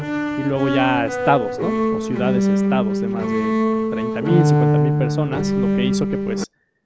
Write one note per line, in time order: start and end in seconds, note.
0.00 0.54 D4
0.54 1.06 C#4
1.06 1.59 B3
1.62 2.14 A3
2.14 3.21 G3
3.21 4.27 A3
4.27 5.34 D3
5.35 6.42 G3